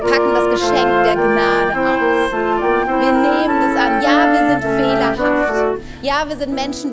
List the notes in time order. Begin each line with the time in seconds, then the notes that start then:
0.00 A#3 F4 A#4 D5
0.59 A3 C5 F5
1.14 A#3 D5 G5
1.72 C4 E4 C5
1.99 A#3
2.31 A3 F4 A5
2.56 A#3 D5 G5
2.85 C4 E4 C5
3.13 A#4
3.46 C#4 A4 A5
3.75 G5
4.02 D4 F5
4.60 A3 C#4 E5
4.88 G4
5.15 B3 D4 F#4 D5
5.46 A3 F#4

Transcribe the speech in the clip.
packen das Geschenk der Gnade aus. Wir nehmen das an. Ja, wir sind fehlerhaft. Ja, wir sind Menschen,